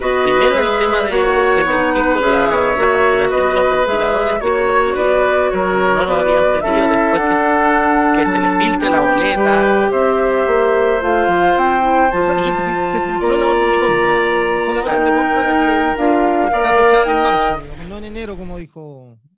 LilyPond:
<<
  \new Staff \with { instrumentName = "flute" } { \time 4/4 \tempo 4 = 109 dis''4 e''4 fis''2 | e''2 dis''4 e''4 | cis''4 d''4 cis''4 d''4 | e''4 fis''2 a''4 |
g''2 e''2 | f''4 g''4 a''2 | ais''2. g''4~ | g''4 f''2 g''4 | }
  \new Staff \with { instrumentName = "oboe" } { \time 4/4 b'2 cis''4. b'8~ | b'8 cis''4. b'2 | cis''4 b'4 ais'4 b'4 | a'1 |
g'4 b'4 c''2~ | c''1 | d''2. ais'4~ | ais'2 d''4 dis''4 | }
  \new Staff \with { instrumentName = "clarinet" } { \time 4/4 fis'4 gis'4 fis'4 dis'4 | gis'4 fis'2 gis'4 | fis'1 | e'4 d'2.~ |
d'4 g'2. | f'4. e'8 f'2~ | f'2. dis'4~ | dis'4 f'4 ais'2 | }
  \new Staff \with { instrumentName = "bassoon" } { \time 4/4 b4 gis4 ais4 b4 | cis'8 b8 ais4 b4 gis4 | ais4 b4 fis4 b4 | cis'4 d'2 fis4 |
b4 g4 c'4 ais4 | a8 f8 c'4 f2 | ais2. dis4 | dis'4 d'4 ais4 dis'4 | }
>>